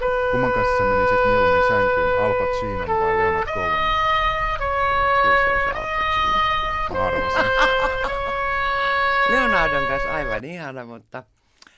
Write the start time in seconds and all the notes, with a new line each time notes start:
0.00 B4
2.87 A4
3.46 D#5
4.59 C#5
5.74 D#5
6.93 C5
8.07 C#5